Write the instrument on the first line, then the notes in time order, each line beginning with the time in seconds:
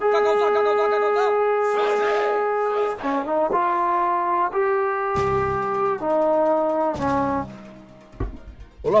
trombone
0.00 G#4
3.02 C#4
3.25 D#4
3.52 F4
4.52 G4
6.00 D#4
6.97 C#4